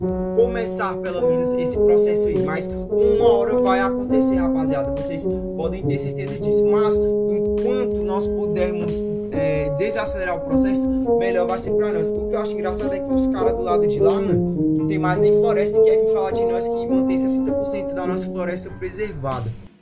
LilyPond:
\new Staff \with { instrumentName = "tuba" } { \time 4/4 \tempo 4 = 103 fis2 b4 gis4 | fis4 gis8 ais8 b4 c'4 | cis'4 fis4 cis4 gis4~ | gis1 |
cis'2 c'4 ais4 | gis2 cis'8 c'8 ais8 gis8 | g8 f8 dis4 gis4 a4 | ais4 c'4 cis'4 fis4 | }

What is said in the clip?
começar, pelo menos, esse processo aí. Mas uma hora vai acontecer, rapaziada, vocês podem ter certeza disso. Mas, enquanto nós pudermos é, desacelerar o processo, melhor vai ser pra nós. O que eu acho engraçado é que os caras do lado de lá, mano, não tem mais nem floresta e quer vir falar de nós que mantém 60% da nossa floresta preservada.